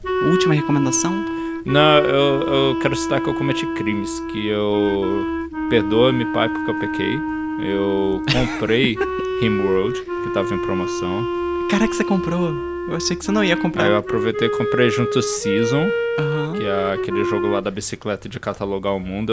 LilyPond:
\new Staff \with { instrumentName = "clarinet" } { \time 4/4 \tempo 4 = 109 fis'4 e'2 fis'4 | e'1~ | e'8 dis'8 e'4 dis'2~ | dis'1~ |
dis'16 fis'2 f'4.~ f'16~ | f'1 | dis'4 f'8 fis'8 gis'2 | ais'2 gis'8. fis'16 f'4 | }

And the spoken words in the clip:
Ou última recomendação? Não, eu, eu quero citar que eu cometi crimes, que eu... Perdoa-me, pai, porque eu pequei. Eu comprei Rimworld, que tava em promoção. Cara, que você comprou? Eu achei que você não ia comprar. Aí eu aproveitei e comprei junto Season, Aham. que é aquele jogo lá da bicicleta de catalogar o mundo.